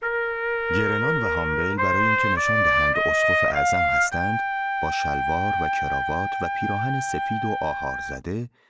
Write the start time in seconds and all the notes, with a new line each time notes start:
0.02 A#4
1.77 C5
2.36 D5
2.94 D#5
3.54 F5
4.10 G5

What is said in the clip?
گرنان و هامبل برای اینکه نشان دهند اسقف اعظم هستند با شلوار و کراوات و پیراهن سفید و آهار زده